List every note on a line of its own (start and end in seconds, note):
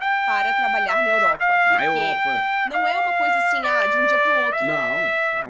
0.00 0.88 G5
0.88 1.33 E5
1.40 1.78 F5
1.78 2.69 G5
2.73 3.63 F5
3.63 4.52 D5
4.52 5.43 E5